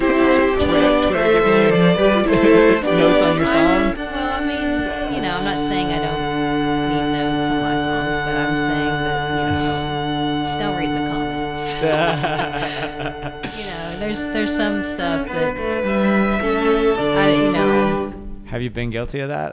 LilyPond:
<<
  \new Staff \with { instrumentName = "violin" } { \time 4/4 \tempo 4 = 106 c''4 d''4 e''4 d''4 | c''4 d''4 e''4 fis''4~ | fis''1~ | fis''1~ |
fis''1~ | fis''1~ | fis''1 | e''2 d''4 b'4 | }
  \new Staff \with { instrumentName = "violin" } { \time 4/4 g'2 c''4. b'8 | a'4 g'4 a'2~ | a'1~ | a'1~ |
a'1~ | a'1~ | a'2. b'4~ | b'4 a'2 g'4 | }
  \new Staff \with { instrumentName = "viola" } { \time 4/4 e'4 d'4 a'4. g'16 f'16 | e'4 d'4 e'4 d'4~ | d'1~ | d'1~ |
d'1~ | d'1~ | d'1~ | d'4 cis'4 d'2 | }
  \new Staff \with { instrumentName = "cello" } { \time 4/4 c'4 b4 a8 g8 f8 g8 | a4 b4 cis'4 d'4~ | d'4 d2.~ | d1~ |
d1~ | d1~ | d4 d'4. cis'8 b8 a8 | g4 a4 d4 g4 | }
>>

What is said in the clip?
Like I'm Twitter, like, Twitter giving you notes on your songs. just, well, I mean, you know, I'm not saying I don't need notes on my songs, but I'm saying that you know, don't read the comments. you know, there's there's some stuff that I you know Have you been guilty of that?